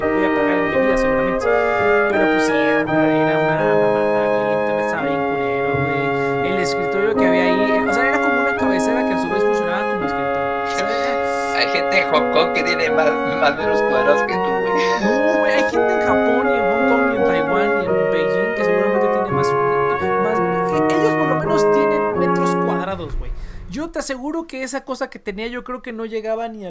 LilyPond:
<<
  \new Staff \with { instrumentName = "trumpet" } { \time 4/4 \tempo 4 = 84 dis''2 f''4 g''8 gis''8 | g''4 gis''2 f''4~ | f''2 dis''4 f''4 | gis''2 f''2~ |
f''2 fis''4 gis''4 | ais''4 gis''4 fis''4 f''4 | fis''8 f''8 dis''2 cis''4~ | cis''4 dis''4 c''4 cis''4 | }
  \new Staff \with { instrumentName = "horn" } { \time 4/4 ais'4 c''4 d''4 dis''8 d''8 | dis''16 ais'8. c''2 gis'4~ | gis'1~ | gis'4 c''4 cis''2~ |
cis''2. b'4 | ais'4 c''4 dis''4 cis''4~ | cis''2 c''4 gis'4 | ais'2 gis'2 | }
  \new Staff \with { instrumentName = "trombone" } { \time 4/4 g'2 gis'4 ais'4 | dis'2. cis'4~ | cis'2 dis'4 cis'4 | dis'4 gis'2.~ |
gis'2 cis'4 dis'8 f'8 | fis'8 f'8 dis'4 gis'2 | cis'4 ais'4 gis'8 fis'8 f'4 | fis'2 dis'4 cis'4 | }
  \new Staff \with { instrumentName = "tuba" } { \time 4/4 dis'8 d'8 c'4 ais8 gis8 dis'4 | dis4 gis2 cis'4 | cis4 cis'4 c'4 cis'4 | c'4 gis4 cis'2~ |
cis'4 b4 ais4 gis4 | fis4 gis4 ais8 c'8 cis'8 c'8 | ais8 gis8 fis4 gis4 cis4 | fis8 f8 dis4 gis4 f4 | }
>>